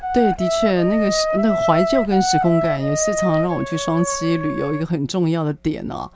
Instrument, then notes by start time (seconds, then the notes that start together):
flute
0.00 F#5
0.38 E5
0.74 D#5
1.37 E5
2.09 F#5
2.43 E5
2.78 D#5
3.48 C#5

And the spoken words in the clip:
对，的确，那个是那个怀旧跟时空感，也是常常让我去双溪旅游一个很重要的点哦。